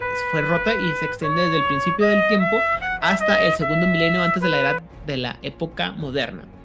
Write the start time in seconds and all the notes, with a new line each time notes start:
0.00 B4
1.21 C#5
1.99 D#5
2.39 E5
2.80 F#5
3.01 E5
3.19 D#5
3.60 E5
4.40 B4